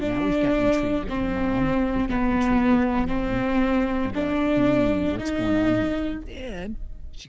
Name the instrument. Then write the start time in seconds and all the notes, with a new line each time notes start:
viola
0.00 D4
1.08 C4
2.09 B3
3.08 C4
4.14 D4
5.18 D#4